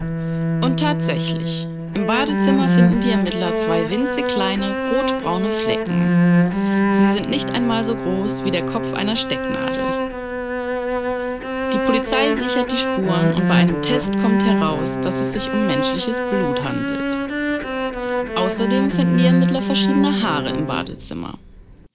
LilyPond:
\new Staff \with { instrumentName = "cello" } { \time 4/4 \tempo 4 = 92 e2. a8 g8 | f8 g8 a4 b4 c'4 | a4 f4 g4 c4~ | c2 c'4. b8~ |
b4. c'4 a8 b8 c'8 | e8 f8 d8 g4 c4 c'8~ | c'8 b4 cis'4 d'8 c'8 b8 | a8 g8 f4 g4 c4 | }